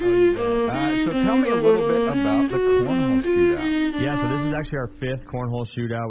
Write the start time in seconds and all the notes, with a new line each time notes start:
0.00 F4
0.37 A#3
0.74 D#4
1.11 C4
1.44 A#3
1.61 A3
1.78 A#3
2.12 C#4
2.50 F#4
2.85 C4
3.24 F4
3.57 D#4
3.92 D4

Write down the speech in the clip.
Oh, you bet. Uh, so tell me a little bit about the cornhole shootout. Yeah, so this is actually our fifth cornhole shootout.